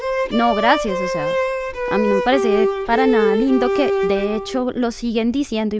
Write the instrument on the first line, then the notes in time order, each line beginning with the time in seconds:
violin
0.00 C5
0.31 D5
0.87 C5
1.74 B4
2.30 G4
2.91 A4
3.47 G4